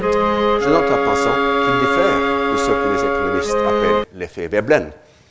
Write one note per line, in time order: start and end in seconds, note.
0.00 0.59 G#3
0.00 4.04 G#4
0.00 0.60 C5
0.00 0.60 D#5
0.59 3.44 C#4
0.59 3.47 C#5
0.59 3.45 F5
3.44 4.04 G#3
3.44 4.04 C5
3.44 4.04 D#5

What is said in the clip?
Je note en pensant qu'il diffère de ce que les économistes appellent l'effet Veblen,